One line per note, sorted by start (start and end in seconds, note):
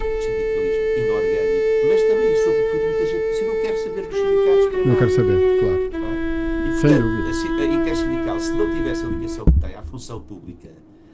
0.00 4.10 A4
4.11 4.70 G4
4.71 5.88 F#4
5.92 9.41 E4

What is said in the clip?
o sindicalismo inorgânico, mas também e sobretudo muita gente que eu não quero saber dos sindicatos para não nada. Não quero saber, claro. É? E, portanto, Sem dúvida. A, a intersindical, se não tivesse a ligação que tem à função pública,